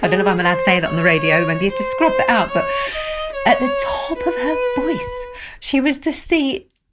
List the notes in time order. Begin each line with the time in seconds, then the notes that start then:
0.00 G#4
0.40 C5
0.85 C#5
1.69 C5
2.48 C#5
2.92 D#5
3.33 C#5
4.15 B4